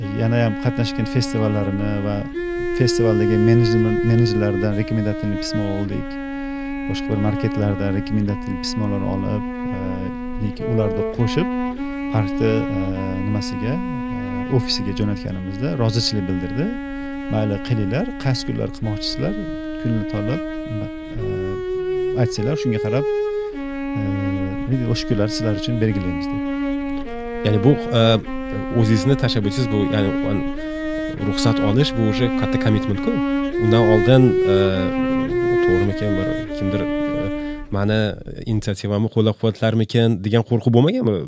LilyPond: \new Staff \with { instrumentName = "viola" } { \time 4/4 \tempo 4 = 51 cis'2 f'2 | dis'4 cis'2 b4~ | b4 a8 b8 cis'4 b4~ | b4 cis'2. |
dis'2 fis'4 gis'4 | cis'4 dis'4 cis'4 ais4 | c'4 cis'4 dis'8 cis'8 c'4 | cis'8 f'8 fis'8 c'8 f'8 dis'8 d'4 | }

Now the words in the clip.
yana ham qatnashgan festivallarini va festivaldagi menejerlardan rekomendativniy pismo oldik boshqa bir marketlarda rekomendativ pismolar olib lekin ularni qo'shib parkni e, nimasiga e, ofisiga jo'natganimizda rozichilik bildirdi. Mayli qilinglar qaysi kunlar qilmoqchisizlar kunni tanlab e, aytsanglar shunga qarab o'sha kunlar sizlar uchun belgilaymiz deb. Ya'ni bu o'zingizni tashabbusingiz bu ya'ni ruxsat olish bu уже katta commitmentku. Undan oldin e, to'g'rimikan bir kimdir e, mani inisiativamni qo'llab quvvatlarmikan degan qo'rquv bo'lmaganmi?